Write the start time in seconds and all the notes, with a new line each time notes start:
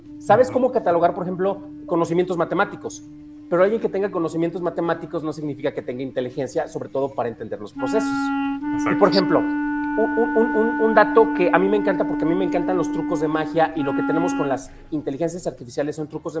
0.00 D4
7.75 C#4
8.59 D4
13.74 C#4